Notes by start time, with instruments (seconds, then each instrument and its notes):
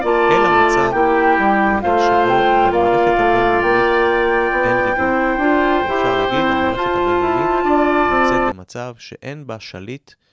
0.00 bassoon A#3, clarinet F4, oboe D5, flute A5
0.48 bassoon A3
0.90 bassoon A#3, clarinet E4, oboe G4, flute G5
1.38 bassoon G3
1.81 bassoon A3, clarinet F4, oboe C5, flute F5
2.28 flute G5
2.70 bassoon A#3, oboe D5, flute F5
3.17 bassoon A3
3.62 bassoon A#3, flute G5
4.51 bassoon B3
4.96 bassoon C4, clarinet E4, oboe C5
5.37 bassoon D4, clarinet F4
5.87 bassoon E4, clarinet G4
6.28 bassoon C4, clarinet E4
6.75 bassoon F4, clarinet F4, flute A5
7.21 bassoon E4
7.64 bassoon D4, oboe D5
8.09 bassoon C4